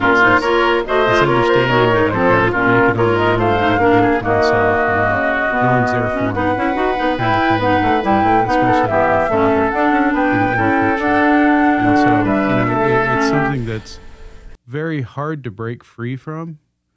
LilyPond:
<<
  \new Staff \with { instrumentName = "flute" } { \time 4/4 \tempo 4 = 142 ais'8 c''8 cis''4 dis''4 cis''8 c''8 | cis''4 c''4 ais'4 cis''8 dis''8 | f''2 dis''2~ | dis''2. fis''4~ |
fis''4 g''4 fis''4 g''4 | fis''4 e''2 fis''4 | g''2 fis''2~ | fis''4 e''2. | }
  \new Staff \with { instrumentName = "oboe" } { \time 4/4 f'4 ais'4 c''4 ais'4~ | ais'4 a'4 f'4 ais'4 | c''4 ais'8 gis'8 fis'2~ | fis'2. b'4~ |
b'1~ | b'8 a'8 g'4 a'2 | b'4 a'2. | fis'4 b'4 a'4. g'8 | }
  \new Staff \with { instrumentName = "clarinet" } { \time 4/4 cis'8 dis'8 f'4 fis'8 f'4. | fis'8 dis'8 c'8 cis'16 f'16 cis'4 f'4~ | f'8 dis'8 d'4 ais2~ | ais4 b4. cis'8 dis'8 e'8 |
fis'8 dis'8 e'4 dis'4 e'4 | dis'4 b4 cis'4 d'4~ | d'4 e'4 d'2~ | d'2. cis'4 | }
  \new Staff \with { instrumentName = "bassoon" } { \time 4/4 ais,4 ais4 a4 ais4 | dis4 f4 ais,4 ais4 | a4 ais4 dis2 | cis4 b,2 b8 cis'8 |
dis'8 b8 e'4 b8 a8 g8 a8 | b4 e4 a4 d'8 cis'8 | b4 cis'4 d'2 | d4 g4 a2 | }
>>